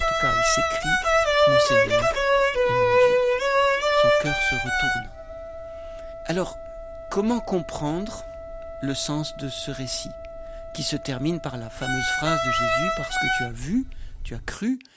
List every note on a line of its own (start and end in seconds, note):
0.00 0.82 E5
0.82 1.03 F#5
1.04 1.25 E5
1.25 1.66 D5
1.66 1.87 C#5
1.89 2.00 D5
2.01 2.12 E5
2.14 2.54 C#5
2.54 3.39 B4
3.39 3.80 C#5
3.80 4.23 D5
4.25 4.66 G5
4.66 5.06 F#5
5.06 11.81 E5
11.81 12.23 F#5
12.25 13.09 E5
13.09 13.51 F#5